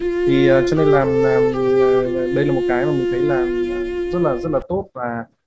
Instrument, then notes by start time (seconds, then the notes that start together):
viola
0.00 F4
0.76 G4
1.02 A4
1.53 G4
2.04 F4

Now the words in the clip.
Thì uh, cho nên là uh, đây là một cái mà mình thấy là rất là rất là tốt và